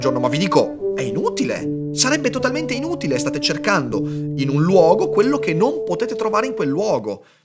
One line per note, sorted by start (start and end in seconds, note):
0.00 0.77 D4
0.79 1.57 G3
1.58 2.36 D3
2.36 2.72 B3
2.72 3.10 C#4
3.10 3.88 D4
3.90 4.68 D3
4.69 6.99 A3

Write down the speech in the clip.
giorno, ma vi dico, è inutile. Sarebbe totalmente inutile, state cercando in un luogo quello che non potete trovare in quel luogo.